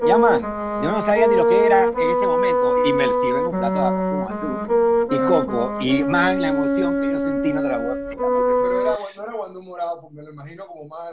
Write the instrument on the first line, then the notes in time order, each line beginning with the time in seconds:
bassoon
0.00 A#3
0.41 G#3
1.14 A#3
1.93 B3
3.51 F#3
4.28 G#3
4.67 A#3
5.07 C4
5.46 G#3
5.85 C#4
8.16 B3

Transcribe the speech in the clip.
Yeah, man. Yo no sabía ni lo que era en ese momento y me sirven un plato de arroz con guandú y coco y más la emoción que yo sentí no te la voy a explicar. Pero era, no era guandú morado, porque me lo imagino como más...